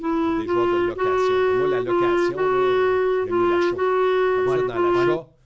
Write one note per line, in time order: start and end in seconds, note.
0.00 0.45 E4
0.45 0.92 F4
0.95 1.85 F#4
1.85 2.32 F4
2.34 3.27 F#4
3.27 3.75 F4
3.75 4.69 F#4
4.73 5.17 F4